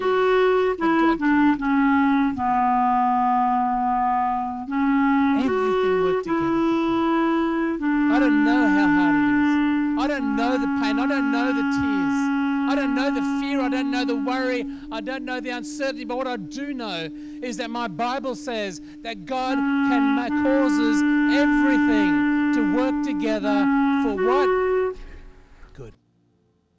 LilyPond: \new Staff \with { instrumentName = "clarinet" } { \time 4/4 \tempo 4 = 77 fis'4 e'8 d'8 cis'4 b4~ | b2 cis'4 fis'4 | e'2 d'2~ | d'4 cis'2.~ |
cis'2. d'4~ | d'1~ | d'4 cis'4 d'2~ | d'2 cis'4 fis'4 | }